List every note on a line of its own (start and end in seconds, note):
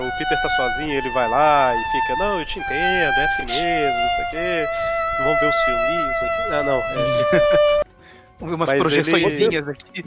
0.00 0.87 F#5
0.88 2.58 A5
2.58 3.45 G5
3.48 4.34 F5
4.34 6.95 E5
6.95 7.82 D5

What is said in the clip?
O Peter tá sozinho, ele vai lá e fica, não, eu te entendo, é assim mesmo, não sei o quê. Vamos ver os filmes aqui. Ah, não, é. Vamos ver umas Mas projeçõezinhas aqui.